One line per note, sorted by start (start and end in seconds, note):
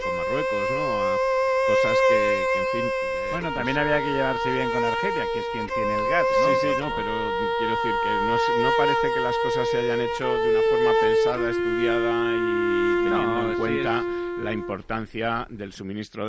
0.00 3.40 C5
3.41 5.68 A#4
5.69 6.81 C5
6.81 10.20 A#4
10.21 11.34 A4
11.35 14.75 F4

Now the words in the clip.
con Marruecos, ¿no? A cosas que, en fin... Eh, bueno, también pues había que llevarse bien con Argelia, que es quien tiene el gas, ¿no? Sí, sí, no, pero quiero decir que no, no parece que las cosas se hayan hecho de una forma pensada, estudiada y teniendo en cuenta la importancia del suministro